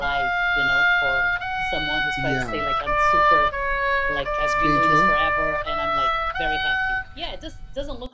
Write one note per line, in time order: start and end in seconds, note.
0.00 1.39 F5
1.39 2.45 F#5
2.46 2.82 E5
2.86 3.51 D5
3.51 4.22 C#5
4.24 5.65 D5
5.65 6.33 E5
6.33 7.04 F#5